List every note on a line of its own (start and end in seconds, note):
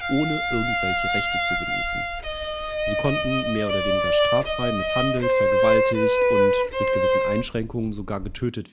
0.00 2.22 F5
2.23 3.69 D#5
3.69 4.43 D5
4.45 5.19 D#5
5.21 5.94 C5
5.94 6.68 B4
6.72 7.46 C5